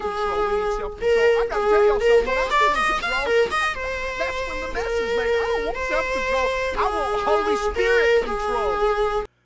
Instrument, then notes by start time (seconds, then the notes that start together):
viola
0.00 G#4
1.01 A#4
1.51 G#4
2.00 A#4
2.25 C5
2.50 D5
2.75 D#5
3.01 F5
3.25 A#4
3.50 D#5
3.75 C5
4.75 A#4
5.75 C5
6.74 G#4
7.75 A#4
8.26 G#4